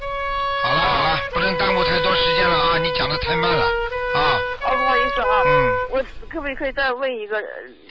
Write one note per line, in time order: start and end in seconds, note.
0.00 1.30 C#5
1.31 3.24 B4
3.24 3.90 A#4
3.90 4.55 B4
4.60 5.22 C#5
5.22 5.87 B4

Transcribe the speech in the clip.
好了好了，不能耽误太多时间了啊！你讲的太慢了啊，哦，不好意思啊，嗯，我可不可以再问一个，呃